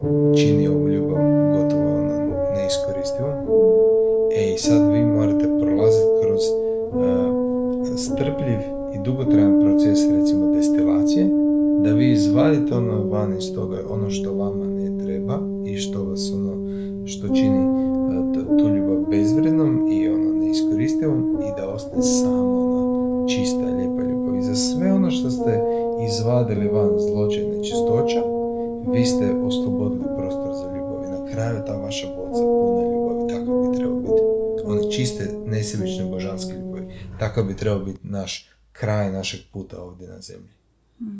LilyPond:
\new Staff \with { instrumentName = "tuba" } { \time 4/4 \tempo 4 = 52 d4 d'4 cis'4 a4 | d'4 a4 b4 cis'4 | d'2. fis4 | g2. c'4 |
d'8 dis'2 cis'8 b4~ | b2 ais4 gis4 | ais4 b4 cis'2 | ais4 b8 a8 gis4 fis4 | }